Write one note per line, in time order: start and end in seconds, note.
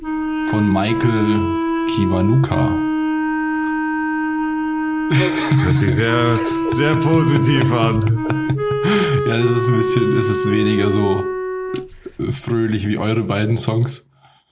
0.00 0.83 D#4
0.84 2.47 E4
2.47 6.02 D#4
6.04 8.12 E4
8.12 8.53 D#4
8.54 9.37 G#4
9.37 11.87 F#4